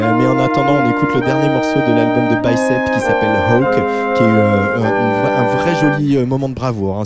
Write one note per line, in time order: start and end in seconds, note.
0.00 0.62 D#4
0.00 1.20 F4
0.00 2.43 A#4
0.00 1.21 F5
0.64 1.24 D4
1.21 3.03 D#4
1.21 1.81 D#4
1.21 2.41 G5
1.81 2.41 D4
2.41 3.01 C4
2.41 4.83 C5
2.41 3.00 G#5
3.00 3.62 A#3
3.00 3.60 D4
3.00 3.60 G5
3.60 4.82 G#3
3.60 4.80 C4
3.60 4.81 F5
4.82 6.02 G3
4.82 6.02 D4
4.82 6.04 B4
4.82 6.02 G5